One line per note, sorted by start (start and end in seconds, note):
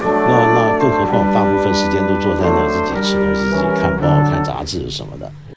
0.00 1.06 F#3
0.00 1.07 A3
0.00 3.45 D4
0.00 0.79 D5
0.79 1.06 C5
1.06 2.39 G3
1.06 2.42 B4
2.39 2.94 F#3
2.39 2.92 A3
2.39 2.95 C5
2.94 3.99 G3
2.94 3.47 G3
2.94 4.00 A#4
3.47 3.99 E3
3.47 3.98 C#4
3.98 4.52 D3
3.98 4.52 F#3
3.98 4.51 D4
3.98 4.54 A4